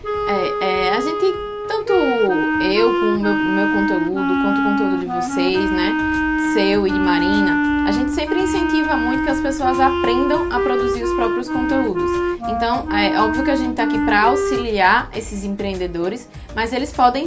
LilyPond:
\new Staff \with { instrumentName = "clarinet" } { \time 4/4 \tempo 4 = 131 gis'1 | ais'4 dis'4 f'4 dis'4~ | dis'4 cis'2 b8 cis'8 | dis'2. d'4~ |
d'2 dis'2~ | dis'4 f'2 g'4 | f'4 dis'4 f'4 ais4 | dis'2 d'4 g'4 | }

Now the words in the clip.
É, é, a gente, tanto eu com o meu, meu conteúdo, quanto o conteúdo de vocês, né? Seu e de Marina, a gente sempre incentiva muito que as pessoas aprendam a produzir os próprios conteúdos. Então, é óbvio que a gente está aqui para auxiliar esses empreendedores, mas eles podem